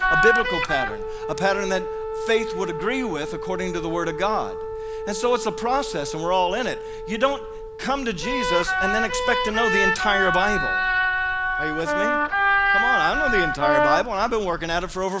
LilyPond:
\new Staff \with { instrumentName = "oboe" } { \time 4/4 \tempo 4 = 137 fis'4 b'8 g'8 a'2~ | a'1~ | a'1~ | a'1~ |
a'2~ a'8. b'4 fis'16~ | fis'8. b'4 a'4 fis'4~ fis'16~ | fis'2. d'4 | g'2 fis'4 d'4 | }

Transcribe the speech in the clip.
a biblical pattern, a pattern that faith would agree with according to the Word of God. And so it's a process, and we're all in it. You don't come to Jesus and then expect to know the entire Bible. Are you with me? Come on, I know the entire Bible, and I've been working at it for over